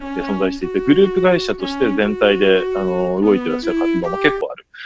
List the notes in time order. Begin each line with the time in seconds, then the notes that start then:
0.00 C#4
0.61 F#4
1.59 C#4
2.02 F#4
3.22 B3
3.62 E4
4.04 G4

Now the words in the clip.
存在していて、グループ会社として全体で、あの、動いてらっしゃる活動も結構ある。